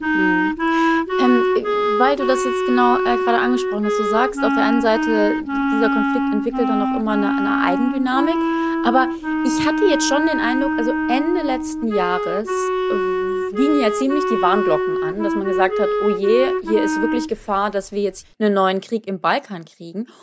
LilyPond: \new Staff \with { instrumentName = "clarinet" } { \time 4/4 \tempo 4 = 111 dis'4 e'4 fis'4 gis'4 | fis'2. gis'4 | cis'4 dis'4 cis'2 | c'4 cis'2 e'4~ |
e'4 dis'2.~ | dis'2 gis'4 fis'4~ | fis'4 gis'4 fis'2 | e'8 fis'8 gis'4 fis'8. e'16 dis'4 | }